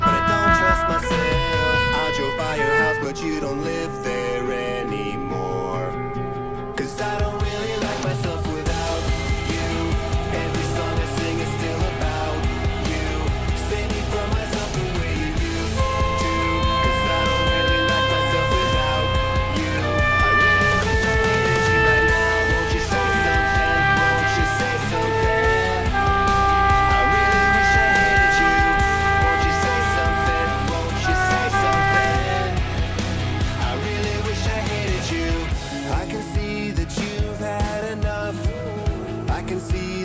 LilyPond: \new Staff \with { instrumentName = "oboe" } { \time 4/4 \tempo 4 = 59 e'4 b'4. a'8 g'4~ | g'1~ | g'1~ | g'2.~ g'8 c''8~ |
c''2.~ c''8 d''8~ | d''8 a'2 g'4.~ | g'8 a'4 g'2~ g'8~ | g'2~ g'8 fis'8 g'4 | }